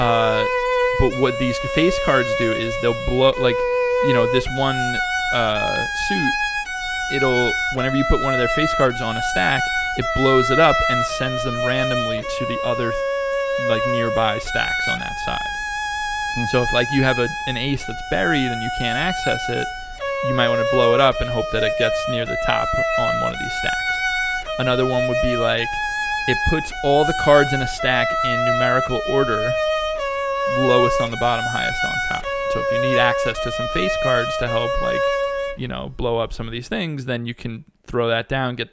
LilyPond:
\new Staff \with { instrumentName = "violin" } { \time 4/4 \tempo 4 = 54 b'4 cis''2 b'4 | fis''4 gis''4 fis''4 e''4 | fis''4 e''4 dis''4 cis''4~ | cis''4 fis''8 gis''2~ gis''8 |
fis''2 cis''4 dis''4 | e''4 fis''4 dis''4 gis''4 | fis''4 e''4 dis''4 cis''4 | fis''4 cis''4 dis''4 cis''4 | }